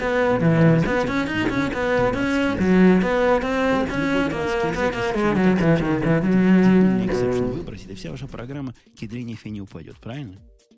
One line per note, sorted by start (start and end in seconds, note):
0.00 0.40 B3
0.40 0.83 E3
0.86 1.07 B3
1.07 1.27 C#4
1.27 1.48 D#4
1.49 1.71 C#4
1.73 2.14 B3
2.14 2.57 C#4
2.59 3.02 F#3
3.02 3.42 B3
3.42 3.85 C4
3.89 4.30 C#4
4.30 4.73 A#3
4.74 4.93 B3
4.93 5.14 A#3
5.14 5.35 G#3
5.35 5.57 F#3
5.60 5.80 E3
5.80 6.01 D#3
6.04 6.22 E3
6.22 7.08 F#3
7.12 7.55 B2